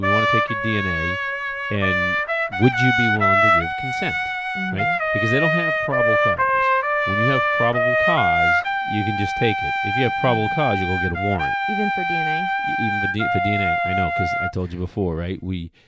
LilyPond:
\new Staff \with { instrumentName = "trumpet" } { \time 4/4 \tempo 4 = 132 d''4 cis''2. | d''4 e''8 fis''16 g''16 fis''4 e''4 | fis''2~ fis''8 f''8 dis''4~ | dis''4 d''4 c''4 d''4~ |
d''4 dis''4 f''4 g''4~ | g''1~ | g''8 f''8 g''2.~ | g''4 f''2. | }